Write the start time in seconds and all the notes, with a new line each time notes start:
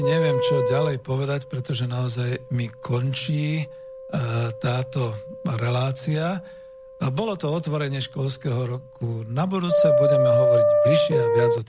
0.00 B4
0.95 C5
9.68 D5
11.10 A#4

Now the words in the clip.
neviem, čo ďalej povedať, pretože naozaj mi končí e, táto relácia. Bolo to otvorenie školského roku. Na budúce budeme hovoriť bližšie a viac o